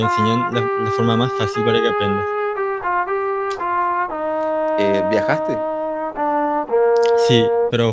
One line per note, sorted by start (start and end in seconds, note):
0.01 0.52 F4
0.52 1.53 G4
1.53 2.56 G#4
2.56 2.81 G4
2.83 3.07 F4
3.07 3.58 G4
3.59 4.09 F4
4.09 6.14 D#4
6.15 6.67 D4
6.69 7.71 A#3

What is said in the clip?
enseñan la, la forma más fácil para que aprendas. Eh, ¿Viajaste? Sí, pero